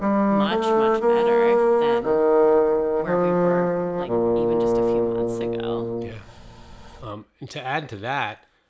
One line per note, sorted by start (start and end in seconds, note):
0.00 0.49 G3
0.49 0.99 A3
1.00 2.02 A#3
2.03 3.05 D#3
3.05 4.06 F3
4.06 6.09 A#2